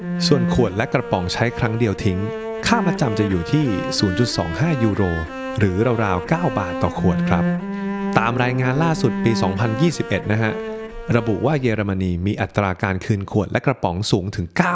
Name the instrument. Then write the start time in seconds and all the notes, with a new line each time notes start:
cello
0.00 F3
0.69 A#3
1.99 A3
2.65 G3
2.97 A3
3.33 A#3
3.65 C4
3.97 D4
4.31 E4
4.62 C4
4.96 F4
5.27 C4
5.62 A#3
6.28 C4
6.95 F3
7.59 G3
8.25 C3
8.93 G3
9.58 C4
9.91 A#3
10.23 A3
10.89 A#3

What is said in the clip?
ส่วนขวดและกระป๋องใช้ครั้งเดียวทิ้งค่ามาจำจะอยู่ที่ 0.25 ยูโร หรือราวๆ 9 บาทต่อขวดครับ ตามรายงานล่าสุดปี 2021 นะฮะ ระบุว่าเยอรมนีมีอัตราการคืนขวดและกระป๋องสูงถึง